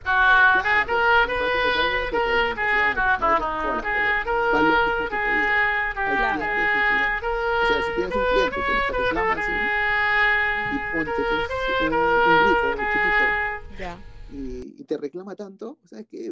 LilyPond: \new Staff \with { instrumentName = "oboe" } { \time 4/4 \tempo 4 = 141 fis'4. gis'8 ais'4 b'4~ | b'4 ais'4 gis'4 fis'8 e'8 | dis'4 gis'4 ais'2 | gis'2 g'4 gis'4~ |
gis'4 ais'2 b'4 | cis''4 b'8 a'8 gis'2~ | gis'2 ais'4 c''4 | ais'2 gis'2 | }